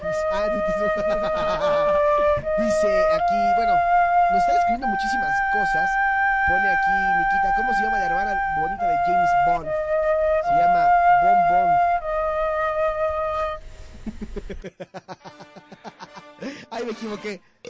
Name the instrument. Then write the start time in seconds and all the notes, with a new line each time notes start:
flute
0.00 D#5
1.59 D5
2.42 D#5
3.17 F5
4.80 G5
8.78 F5
9.63 D#5
10.41 F5
12.00 D#5